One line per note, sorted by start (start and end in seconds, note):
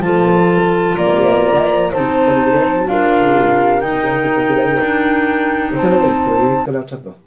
0.00 0.95 F3
0.00 1.93 F4
0.00 0.97 A4
0.00 0.95 A5
0.95 1.92 A#3
0.95 1.90 D5
0.95 1.90 A#5
1.90 2.87 C4
1.90 2.86 D#4
1.90 2.86 C5
1.90 2.88 A5
2.86 3.81 D4
2.86 3.80 F4
2.86 5.73 A#4
2.86 3.80 F5
3.80 6.66 D#4
3.80 4.77 D#4
3.80 5.70 G5
4.80 5.73 D4
5.73 6.66 C4
5.73 6.66 C5
5.73 6.66 A5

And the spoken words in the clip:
yo no sé. La vida de Brian, el Holy Grail y, Sí. y ¿cómo es el sentido de la vida? Ese no lo he visto, pero yo he visto las otras dos.